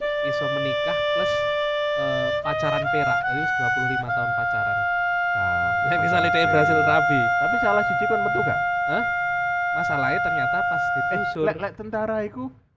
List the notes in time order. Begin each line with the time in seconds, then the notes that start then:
0.00 D5
2.43 D#5
2.83 F5
3.22 F#5
4.07 F5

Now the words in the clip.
iso menikah plus eh, pacaran perak. Tadi wis 25 tahun pacaran. Cak, Lek DE capek. berhasil rabi. tapi salah siji kon metu gak Hah? Masalahnya ternyata pas eh lek lek tentara iku